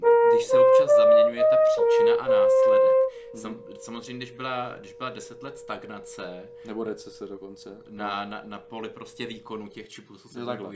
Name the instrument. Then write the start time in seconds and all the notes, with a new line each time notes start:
horn
0.02 A#4
0.49 C5
0.86 D5
1.36 D#5
1.77 A#4
2.25 C5
3.12 A#4